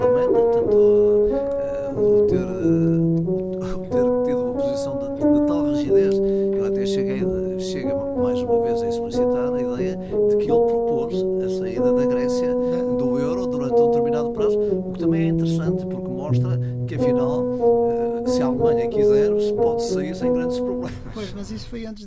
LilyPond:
\new Staff \with { instrumentName = "tuba" } { \time 4/4 \tempo 4 = 92 b8 ais8 gis4 cis'4 gis8 fis8 | e4 fis4 b4 cis'4 | d'4 g2 fis4 | cis'8 b8 ais4 b4 fis8 gis8 |
ais4 fis4 b2~ | b4 ais4 gis8 fis8 e4 | fis4 b,4 b4 ais4 | b8 ais8 gis4 ais8 fis8 b4 | }